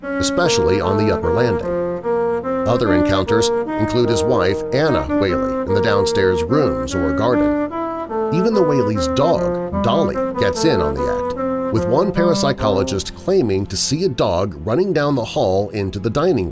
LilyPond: \new Staff \with { instrumentName = "bassoon" } { \time 4/4 \tempo 4 = 148 cis'4 ais4 a4 ais4 | f4 ais4 c'4 d'4 | ais4 dis'4 dis2 | dis'8 d'8 c'4 ais2 |
c'4 cis'4 d'4 e'4 | a4 b4 c'4 f4 | g4 c'8 b8 a4 b4 | c'4 f4 g4 c4 | }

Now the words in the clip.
especially on the upper landing. Other encounters include his wife, Anna Whaley, in the downstairs rooms or garden. Even the Whaley's dog, Dolly, gets in on the act, with one parapsychologist claiming to see a dog running down the hall into the dining